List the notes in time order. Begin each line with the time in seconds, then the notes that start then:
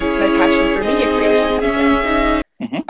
0.00 C#4 E4 G#4 C#5
0.80 C4 D#4 D#5
1.60 C#4 E5
2.03 D#4